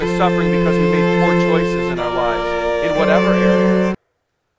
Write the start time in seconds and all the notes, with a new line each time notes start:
0.00 F3 F4 A4 C5
1.96 A#3 A#4 D5
2.94 F#3 A4 C5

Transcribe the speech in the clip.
as suffering because we made poor choices in our lives, in whatever area.